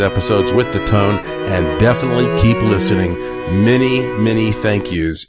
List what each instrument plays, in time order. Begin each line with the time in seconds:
0.00 cello B2, viola F#4, violin B4 D#5
0.60 cello C#3, viola E4, violin E5
0.92 violin A#4
1.22 cello D#3, viola F#4, violin B4 D#5
1.83 cello E3, viola G#4, violin C#5
2.17 violin G#4
2.46 cello F#3, viola F#4, violin A#4
2.76 viola E4, violin B4
3.10 cello B2, viola D#4, violin F#4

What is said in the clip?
episodes with the tone and definitely keep listening. Many, many thank yous.